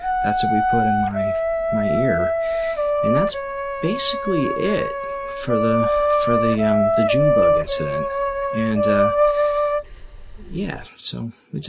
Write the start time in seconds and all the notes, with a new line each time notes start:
0.00 F#5
1.12 E5
2.76 D5
3.32 C#5
5.47 D5
6.57 E5
7.08 D5
7.66 C#5
8.74 D5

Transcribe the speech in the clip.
that's what we put in my my ear, and that's basically it for the for the um, the June bug incident, and uh, yeah, so it's.